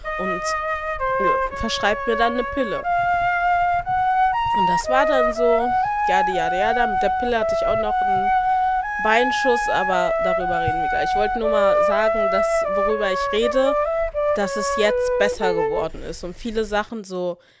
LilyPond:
\new Staff \with { instrumentName = "flute" } { \time 4/4 \tempo 4 = 121 dis''2 c''4 cis''4~ | cis''4.~ cis''16 f''2 fis''16~ | fis''8. ais''4 dis''4 e''8 fis''8 gis''16~ | gis''8. fis''2 e''4 fis''16~ |
fis''4.~ fis''16 gis''2~ gis''16 | e''4 fis''2 d''4 | e''4. d''8 cis''4 d''16 cis''16 d''8 | e''8 d''8 cis''4 b'4 a'4 | }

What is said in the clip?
und verschreibt mir dann eine Pille. Und das war dann so, ja, ja, ja, da mit der Pille hatte ich auch noch einen Beinschuss, aber darüber reden wir gleich. Ich wollte nur mal sagen, dass worüber ich rede, dass es jetzt besser geworden ist. Und viele Sachen so,